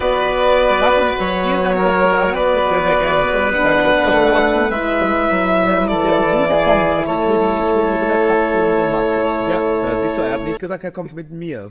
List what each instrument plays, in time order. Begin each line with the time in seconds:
0.00 bassoon B3, horn F#4, oboe B4, violin D5
1.18 bassoon F#3, violin C#5
1.78 oboe A#4
2.34 bassoon B3, oboe B4, violin D5
3.53 horn D4, violin F#5
4.11 bassoon A3
4.69 bassoon G#3, horn E4, violin E5
5.30 bassoon F#3
5.87 bassoon E3, oboe A4, violin D5
6.48 oboe G#4
7.05 bassoon A3, oboe A4, violin C#5